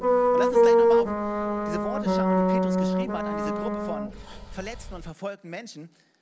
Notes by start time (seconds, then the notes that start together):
0.00 B3
0.52 A#3
1.04 G#3
2.04 F#3
3.06 G#3